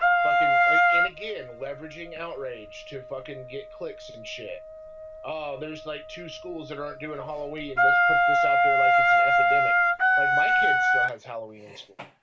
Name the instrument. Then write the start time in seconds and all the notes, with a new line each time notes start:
trumpet
0.00 F5
1.08 D#5
7.76 F5
9.99 F#5